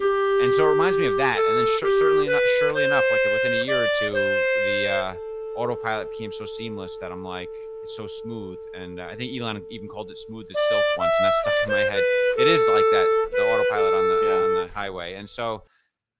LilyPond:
\new Staff \with { instrumentName = "clarinet" } { \time 4/4 \tempo 4 = 131 g'2. a'4 | g'4 b'4 c''2 | d''4 c''2 a'4~ | a'1~ |
a'1~ | a'2. d''4 | e''4 d''8 c''8 b'4 a'4~ | a'4 b'4 a'2 | }